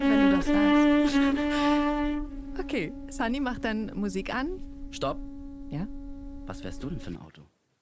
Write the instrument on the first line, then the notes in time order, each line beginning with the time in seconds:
viola
0.00 C#4
0.46 D4
1.11 C#4
1.36 D4
2.25 C#4